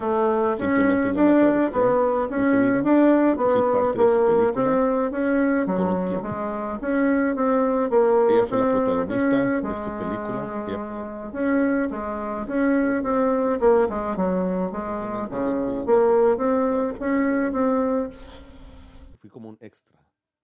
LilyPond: \new Staff \with { instrumentName = "bassoon" } { \time 4/4 \tempo 4 = 106 a4 cis'4 d'4 b4 | cis'4 d'4 b4 ais4 | c'4 cis'4 fis4 gis4 | cis'4 c'4 ais4 c'4 |
cis'4 gis2. | cis'4 gis4 cis'4 c'4 | ais8 gis8 fis4 gis4 cis4 | ais4 c'4 cis'4 c'4 | }